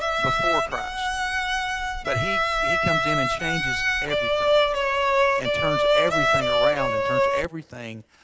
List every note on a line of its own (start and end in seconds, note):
0.00 0.67 E5
0.71 2.04 F#5
2.04 3.39 E5
3.39 4.07 F#5
4.09 4.74 D5
4.74 5.41 C#5
5.44 6.10 D5
6.10 6.41 E5
6.41 6.75 D5
6.76 7.43 C#5